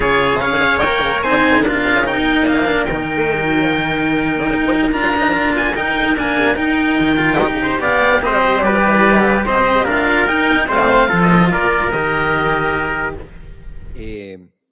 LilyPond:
<<
  \new Staff \with { instrumentName = "oboe" } { \time 4/4 \tempo 4 = 146 cis''4 f''4 g''4 gis''4 | f''4 g''4 f''4 g''4~ | g''1 | ais''4. gis''8 g''4 gis''4 |
g''2. f''4 | dis''4 d''2 dis''4 | f''4 g''4 f''4~ f''16 dis''8. | d''4 dis''2. | }
  \new Staff \with { instrumentName = "trumpet" } { \time 4/4 gis'4 cis''2 c''4 | ais'1~ | ais'1~ | ais'1~ |
ais'2~ ais'8 c''8 d''4 | c''4 b'2 c''4 | ais'2 c''4 a'4 | ais'1 | }
  \new Staff \with { instrumentName = "cello" } { \time 4/4 f'4 gis'4 ais'4 dis'4 | f'4 dis'4. d'8 dis'4~ | dis'1 | f'8 dis'8 f'4 dis'4 ais4 |
dis'4. f'8 g'2~ | g'1 | f'4 dis'4 c'4 f'4~ | f'4 g'2. | }
  \new Staff \with { instrumentName = "cello" } { \time 4/4 cis4 cis'4 ais4 c'4 | d'4 dis'4 ais4 dis4~ | dis2. dis'4 | d'2 dis'4 d'4 |
dis'4 dis4 dis'4 b4 | c'4 g2 c'4 | d'4 dis'4 a4 f4 | ais4 dis2. | }
>>